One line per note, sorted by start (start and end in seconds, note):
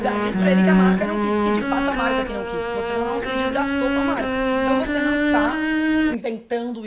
0.00 0.32 G#3
0.33 0.97 F#3
0.99 1.61 G#3
1.61 1.93 C#4
1.94 2.26 C4
2.26 3.23 A#3
3.24 3.52 C4
3.52 4.17 C#4
4.19 4.84 C4
4.86 5.49 D4
5.49 6.14 D#4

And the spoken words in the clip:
Dá, na diz pra verdade, ele que a né? marca não quis, porque de fato a marca que não quis. Você não se desgastou com a marca. Então você não está inventando